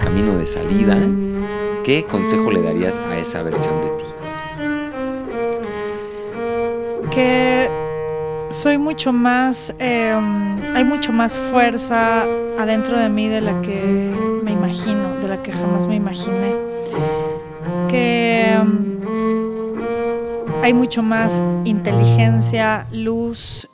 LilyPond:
\new Staff \with { instrumentName = "double bass" } { \time 4/4 \tempo 4 = 85 gis4 g4 gis4 a4 | ais4 dis4 dis'8 d'8 c'8 ais8 | gis4 ais4 dis2~ | dis2 dis'4 d'4 |
c'4 ais4 c'4 f8 g8 | a8 f8 c'4 f4 ais4 | dis4 f4 g4 a4 | ais4 dis4 f4 ais,4 | }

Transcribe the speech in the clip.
camino de salida, ¿qué consejo le darías a esa versión de ti? Que soy mucho más, em, hay mucho más fuerza adentro de mí de la que me imagino, de la que jamás me imaginé. Que em, hay mucho más inteligencia, luz